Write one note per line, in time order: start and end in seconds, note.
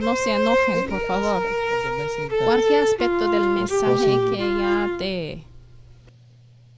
0.00 0.87 C5
0.89 2.29 A#4
2.29 2.99 A4
2.99 3.68 F4
3.68 4.38 G4
4.38 5.08 F4